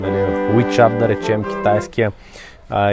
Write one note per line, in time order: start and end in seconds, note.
0.00 1.19 G3
0.00 1.20 B3
0.00 1.41 D4
0.00 1.42 G4
1.19 1.42 F3
1.19 1.42 A3
1.42 1.89 E3
1.42 1.88 G3
1.42 1.64 G4
1.42 1.88 C5
1.64 1.87 F4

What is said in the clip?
дали е в WeChat, да речем китайския, а,